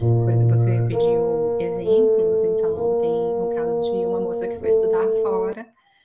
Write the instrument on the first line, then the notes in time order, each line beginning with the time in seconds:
tuba
0.00 A#2
0.91 A#3
1.83 A3
2.76 A#3
4.62 A3